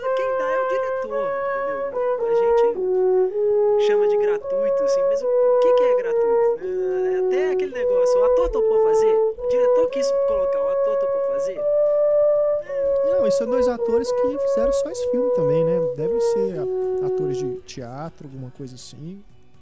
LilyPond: \new Staff \with { instrumentName = "horn" } { \time 4/4 \tempo 4 = 109 c''2 cis''4. b'8 | ais'4 fis'4 gis'2 | cis''4. b'4. ais'4 | fis'2 b'4. a'8~ |
a'4 b'4 cis''2~ | cis''4 d''2 cis''4~ | cis''8 b'8 ais'8 b'8 cis''4 b'4~ | b'4 ais'4 fis'2 | }